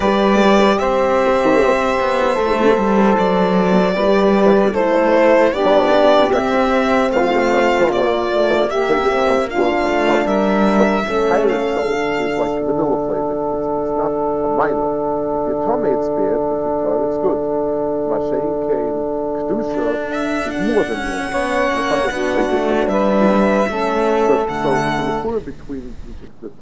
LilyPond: <<
  \new Staff \with { instrumentName = "violin" } { \time 4/4 \tempo 4 = 76 d''4 e''2. | d''2 c''4 d''4 | e''4 f''4 d''4 e''4 | f''4 e''4. f''4. |
fis''1~ | fis''1~ | fis''4. e''8 fis''2~ | fis''4 e''2 fis''4 | }
  \new Staff \with { instrumentName = "saxophone" } { \time 4/4 b'4 c''2.~ | c''4 b'4 a'4 g'4~ | g'4 f'2 g'4 | f'4 ais'4 a'2~ |
a'1~ | a'1~ | a'2. cis''4 | fis'4 b'4 a'2 | }
  \new Staff \with { instrumentName = "horn" } { \time 4/4 g'2. a'4~ | a'4 g'4 e'4 d'4 | c'2 ais8 a8 ais8 c'8 | d'2 cis'4 d'4~ |
d'1~ | d'1~ | d'2. cis'4 | d'2 cis'4 a4 | }
  \new Staff \with { instrumentName = "cello" } { \time 4/4 g4 c'4. b8 a8 g8 | fis4 g4 a4 b4 | c'4 a4 ais2~ | ais8 a8 g4 a4 d4~ |
d1~ | d1~ | d4 d'4. cis'8 b8 ais8 | b8 a8 g4 a4 d4 | }
>>